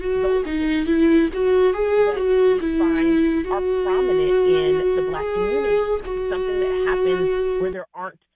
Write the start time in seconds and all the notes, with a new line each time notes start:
0.00 F#4
0.45 D#4
0.86 E4
1.33 F#4
1.73 G#4
2.16 F#4
2.60 E4
3.44 F#4
5.14 G#4
6.05 F#4